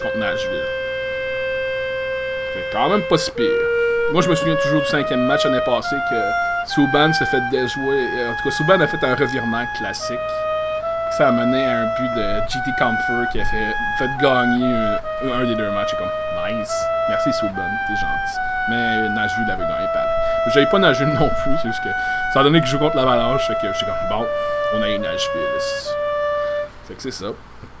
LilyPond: \new Staff \with { instrumentName = "clarinet" } { \time 4/4 \tempo 4 = 72 c''1 | ais'4 cis''4 dis''4 f''4 | g''4 gis''2. | dis''4 e''2 fis''4 |
gis''4 fis''8 e''8 dis''2 | e''4 g''4 fis''4. e''8~ | e''2 fis''4 e''4~ | e''4 d''4 cis''4 d''4 | }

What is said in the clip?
contre Nashville. Fait quand même pas si pire. Moi, je me souviens toujours du cinquième match l'année passée que Souban s'est fait déjouer. En tout cas, Souban a fait un revirement classique. Ça a mené à un but de GT Comfort qui a fait, fait gagner un, des deux matchs. Comme, nice. Merci Souban, t'es gentil. Mais Nashville avait gagné pareil. J'avais pas Nashville non plus, c'est juste que ça a donné que je joue contre l'Avalanche, fait que j'étais comme, bon, on a eu Nashville. Fait que c'est ça.